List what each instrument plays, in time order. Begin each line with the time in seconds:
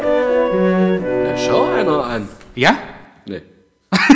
0.00 cello B3, horn D4 B4, clarinet D5
0.24 horn E4, clarinet C#5
0.49 cello F#3, horn F#4
0.77 horn A#4
0.99 cello B2, horn D4, clarinet B4
1.05 horn F#4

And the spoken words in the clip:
Na, schau einer an. Ja? Nee.